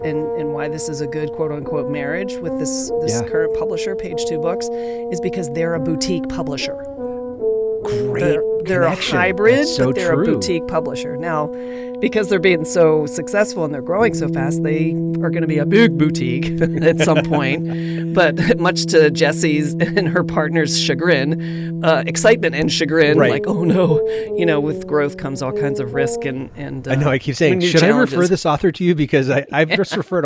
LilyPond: \new Staff \with { instrumentName = "tuba" } { \time 4/4 \tempo 4 = 73 ais2 b4 c'8 ais8 | a4 ais2 c'4 | cis'8 b8 a8 gis8 a8 fis8 b4~ | b1~ |
b4 e2.~ | e1~ | e1 | gis4 a8 gis8 fis4 gis8 ais8 | }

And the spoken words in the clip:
And and why this is a good quote unquote marriage with this this Yeah. current publisher, Page Two Books, is because they're a boutique publisher. Great, they're, they're a hybrid, so but they're true. a boutique publisher. Now, because they're being so successful and they're growing so fast, they are going to be a big boutique at some point. But much to Jesse's and her partner's chagrin, uh, excitement and chagrin, Right. like, oh no, you know, with growth comes all kinds of risk and and. Uh, I know. I keep saying, should I refer this author to you because I, I've just referred